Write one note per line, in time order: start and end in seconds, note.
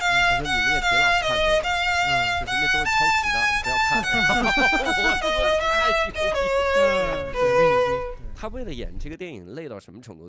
0.00 0.40 F5
0.44 0.82 F#5
0.82 1.22 F5
1.22 1.62 D#5
1.63 2.43 F5
2.47 2.85 F#5
2.85 3.23 A5
3.23 3.63 G#5
3.63 4.03 A5
4.03 4.43 F#5
4.43 4.83 G5
4.85 5.21 F#5
5.21 5.60 D#5
5.60 6.10 E5
6.15 6.34 D#5
6.34 7.33 C#5
7.33 8.13 B4